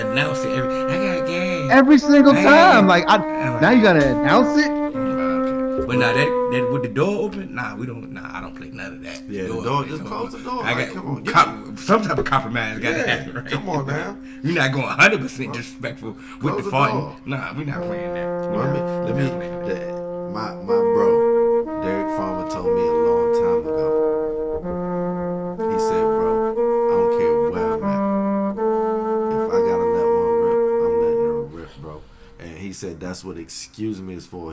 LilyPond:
\new Staff \with { instrumentName = "bassoon" } { \time 4/4 \tempo 4 = 61 c'2 d'4 dis'4 | d'4 c'4 b4 c'4~ | c'1~ | c'1~ |
c'2 f2~ | f4 ais4 dis'4 ais4 | dis4 f4 a4 ais4 | a16 g8. a4 ais2 | }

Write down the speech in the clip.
announce it. Every I got gas. Every single Hey. time. Like I like- now you gotta announce it. I'm like, okay, but now that that with the door open, nah, we don't. Nah, I don't play none of that. Yeah, the door- open, just close the door, I like, got come on, com- some type of compromise got to happen. Right? come on now. You're not going 100 percent disrespectful with the the farting. door. Nah, we not playing that. We Let not, me let me. not that. My my bro, Derek Farmer told me a long time ago. He said, "Bro, I don't care where I'm at. If I gotta let one rip, I'm letting her rip, bro. And he said that's what excuse me is for.